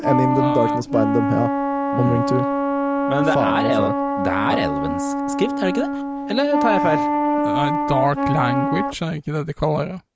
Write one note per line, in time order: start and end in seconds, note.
0.00 0.81 D4
0.83 6.47 C#4
6.47 8.09 D4
8.10 8.91 C#4